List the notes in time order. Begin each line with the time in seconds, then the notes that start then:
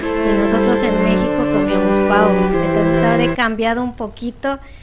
0.00 A3 E4 A4 C5
0.39 G3
0.83 F#3 D4
1.25 D3
1.66 G3 G4 B4
2.11 F#3
2.51 E3 E4 C5